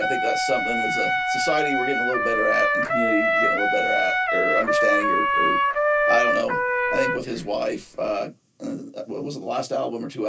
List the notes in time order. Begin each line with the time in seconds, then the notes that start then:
0.00 F#5
2.13 D5
2.89 E5
3.57 F#5
4.27 E5
4.67 D5
5.01 C#5
5.74 D5
6.49 B4